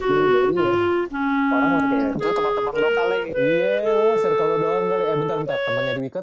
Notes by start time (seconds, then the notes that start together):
0.00 F#4
0.53 F4
1.10 C#4
2.17 G#4
2.72 A#4
3.32 B4
3.82 A4
5.46 C#5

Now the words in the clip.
Iya. Orang malah kayak Itu teman-teman lokal ya. iya lo circle lo doang kali. Eh bentar bentar. Temannya Dwika